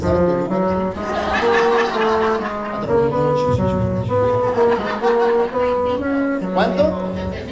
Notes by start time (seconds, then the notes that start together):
0.01 F3
0.48 F#3
0.94 G#3
1.40 A#3
1.93 A3
2.39 G#3
2.87 A#3
3.10 B3
3.56 F#3
4.08 B3
4.55 A#3
4.77 G#3
5.00 A#3
5.51 B3
5.98 C#4
6.40 F#3